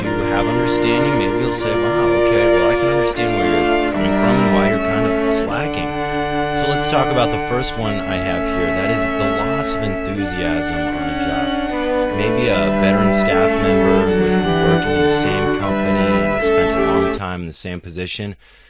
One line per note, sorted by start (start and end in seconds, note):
0.00 2.34 A#2
0.00 1.58 D4
0.00 1.58 F4
0.00 1.59 A#4
1.58 3.13 F4
1.58 3.14 A#4
1.58 3.15 D5
2.37 3.14 A#3
3.14 3.92 A3
3.14 4.69 D4
3.14 3.93 F4
3.14 3.93 F5
3.94 4.72 G3
3.94 4.69 A#4
3.94 5.50 E5
4.69 5.48 A3
4.69 5.47 C#4
4.69 11.70 A4
5.48 7.82 D3
5.48 7.82 D4
5.48 7.84 F#5
7.82 10.15 A3
7.82 10.16 C#4
7.82 10.17 E5
10.15 10.93 D4
10.15 13.28 D4
10.15 12.51 F#5
10.95 11.70 C#4
11.70 12.09 B3
11.70 13.28 B4
12.10 12.49 A3
12.51 13.29 G3
12.51 14.07 E5
13.28 13.68 A3
13.28 14.04 C#4
13.28 14.42 A4
13.68 14.06 G3
14.04 14.45 F#3
14.04 16.38 D4
14.04 15.60 F#5
14.42 14.84 E3
14.42 14.81 G4
14.83 15.59 D3
14.83 15.22 A4
15.24 15.62 F#4
15.59 16.37 G3
15.59 16.39 B4
15.59 17.16 E5
16.39 17.18 A3
16.39 17.18 C#4
16.39 16.76 A4
16.76 17.15 G4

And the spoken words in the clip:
you have understanding, maybe you'll say, "Wow, okay, well, I can understand where you're coming from and why you're kind of slacking." So let's talk about the first one I have here. That is the loss of enthusiasm on a job. Maybe a veteran staff member who has been working in the same company and has spent a long time in the same position